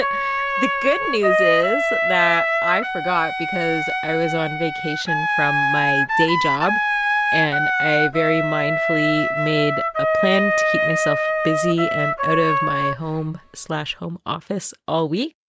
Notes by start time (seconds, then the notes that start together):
0.00 C#5
1.21 D#5
1.62 E5
2.82 F#5
5.06 G#5
6.08 A5
6.27 B5
6.60 A5
6.67 G#5
7.50 F#5
8.13 E5
9.94 D#5
11.77 E5
12.17 C#5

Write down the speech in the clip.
the good news is that I forgot because I was on vacation from my day job and I very mindfully made a plan to keep myself busy and out of my home slash home office all week.